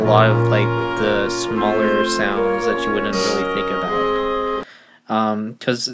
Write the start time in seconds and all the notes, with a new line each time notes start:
0.00 A#2 C#4 F4 A#4
0.80 A#3
1.53 A3 C4 C5
2.33 A#3 C#5
2.75 C#4
3.10 F#3 A#4 D#5
3.86 G#3 C4 G#4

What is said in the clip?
lot of like the smaller sounds that you wouldn't really think about because